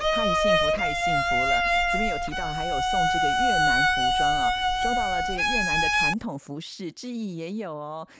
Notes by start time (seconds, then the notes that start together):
0.00 D#5
0.78 F5
2.30 F#5
5.37 G#5